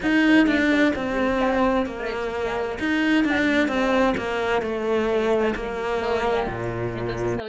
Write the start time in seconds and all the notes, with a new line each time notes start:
0.02 D#4
0.46 D4
0.95 C4
1.86 A#3
2.79 D#4
3.24 D4
3.68 C4
4.17 A#3
4.62 A3
5.55 A#3
6.46 A#2